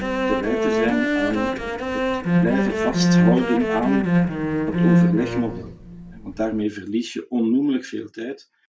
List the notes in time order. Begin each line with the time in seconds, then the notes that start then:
0.00 C4
0.43 A3
0.89 D4
1.34 C4
1.57 A#3
1.79 C4
2.24 F3
2.49 G3
2.70 A3
2.93 F3
3.38 A#3
3.60 A3
3.83 G3
4.04 F3
4.27 D#3
4.73 F3
5.16 A#2